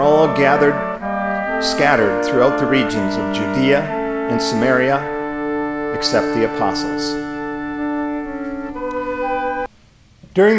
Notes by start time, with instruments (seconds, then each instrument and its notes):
0.00 bassoon F#3, clarinet A3, oboe A4, flute D5
0.99 bassoon G3, clarinet A#3, oboe G4, flute D#5
1.46 bassoon A3, clarinet C4
1.93 bassoon A#3, clarinet D4, oboe F4, flute D5
2.45 bassoon A3
2.91 bassoon G3, oboe A#4, flute E5
3.86 bassoon A3, clarinet C#4, oboe A4
4.84 bassoon D3, clarinet D4, flute F#5
7.75 bassoon D4
8.23 bassoon C#4
8.73 bassoon B3, oboe B4
9.20 flute G5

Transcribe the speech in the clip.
all gathered, scattered throughout the regions of Judea and Samaria, except the apostles. During